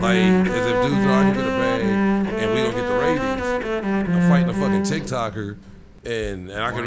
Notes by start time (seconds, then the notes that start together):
0.00 F#3
0.48 B3
0.91 G3
1.35 C4
1.80 G3
2.30 A3
2.71 B3
3.17 C4
3.38 B3
3.63 A3
3.82 G3
4.06 F3
4.52 G3